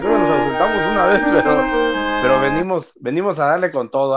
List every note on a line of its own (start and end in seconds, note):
0.00 0.47 D4
0.00 0.49 F4
0.00 1.43 A#4
0.00 0.50 G#5
0.47 1.19 D#4
0.47 2.63 D#4
0.47 1.91 G5
1.20 1.43 D4
1.43 1.67 C4
1.43 2.63 C5
1.71 1.94 A#3
1.91 2.63 G#3
1.91 2.63 G#5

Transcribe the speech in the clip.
Creo que nos ausentamos una vez, pero, pero venimos, venimos a darle con todo.